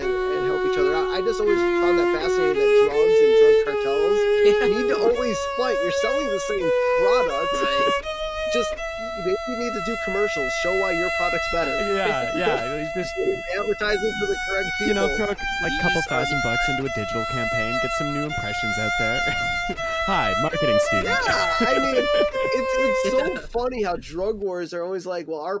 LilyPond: \new Staff \with { instrumentName = "violin" } { \time 4/4 \tempo 4 = 82 fis'2 f'4 fis'8 gis'8 | a'4 gis'2 cis''4~ | cis''4 b'4 cis''4 dis''4 | e''1~ |
e''2. fis''4~ | fis''4 g''4 f''4 e''4~ | e''4 f''2 e''4 | d''8 e''16 f''16 e''4 d''8 c''4. | }